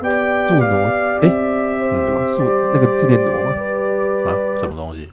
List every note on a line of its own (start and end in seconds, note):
0.00 1.18 B3
0.00 4.72 G4
0.00 1.80 D5
0.00 0.60 G5
0.60 1.19 F5
1.19 2.36 C4
1.19 2.38 E5
1.80 3.56 C5
2.36 4.72 G3
2.36 4.72 D5
3.57 4.72 B4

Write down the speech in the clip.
柱挪，哎、欸，嗯、对吗？树那个字念挪吗？啊，什么东西？